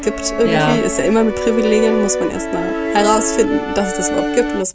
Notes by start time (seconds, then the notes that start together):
0.00 A3 C#4 C#5 E5
1.17 B3 F#4 B4 D5
2.32 C#4 E4 A4 E5
3.48 D4 F#5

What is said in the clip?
gibt irgendwie. Ja. Ist ja immer mit Privilegien, muss man erstmal herausfinden, dass es das überhaupt gibt und dass